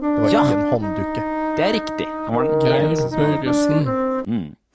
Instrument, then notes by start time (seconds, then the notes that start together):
bassoon
0.00 D4
0.81 D#4
2.32 D#3
3.10 D#4
3.44 D4
3.85 C4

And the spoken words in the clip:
Det var Ja! ikke en hånddukke. Det er riktig. Han var den Geir eneste som Børresen. Mm.